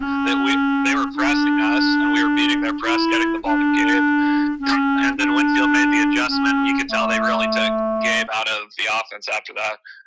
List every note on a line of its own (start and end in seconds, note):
0.00 1.12 C#4
1.14 2.82 D4
2.82 3.39 E4
3.45 4.58 D4
4.58 5.15 C#4
5.16 6.26 D4
6.26 6.84 C#4
6.89 8.27 A3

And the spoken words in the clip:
that we they were pressing us and we were beating their press, getting the ball to Gabe, and then Winfield made the adjustment. And you could tell they really took Gabe out of the offense after that.